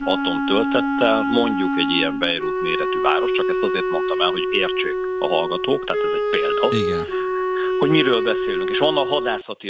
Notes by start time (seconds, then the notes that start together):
0.00 C#4
2.37 F#4
5.89 G#4
7.07 F#4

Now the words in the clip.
atom töltettel mondjuk egy ilyen Beirut méretű város, csak ezt azért mondtam el, hogy értsék a hallgatók, tehát ez egy példa. Igen. Hogy miről beszélünk. És van a hadászati